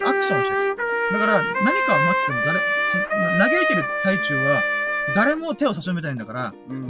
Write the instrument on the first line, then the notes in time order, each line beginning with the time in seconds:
trumpet
0.00 G4
0.78 A#4
1.54 C5
2.29 D5
3.09 D#5
3.81 D5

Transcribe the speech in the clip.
アクションをしていく。だから、何かを待ってても誰、そな嘆いてる最中は、誰も手を差し伸べたいんだから、うん。